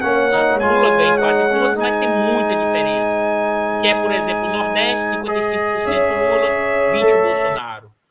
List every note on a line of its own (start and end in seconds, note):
0.00 0.61 A#3
0.00 0.31 C#4
0.00 1.77 C#5
0.00 0.58 F#5
0.31 0.60 D#4
0.59 5.85 G#3
0.59 1.19 F4
0.59 1.17 G#5
1.17 1.49 D#4
1.17 1.75 F#5
1.50 1.75 C#4
1.75 5.25 D#4
1.75 5.84 C5
1.75 5.28 G#5
5.26 7.00 G#4
5.26 5.86 D#5
5.84 7.00 C#4
5.84 7.58 C#5
5.84 7.59 E5
7.00 7.58 A3
7.00 7.59 A4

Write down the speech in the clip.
né, o Lula ganha em quase todas, mas tem muita diferença. O que é, por exemplo, o Nordeste, 55% Lula, 20% o Bolsonaro.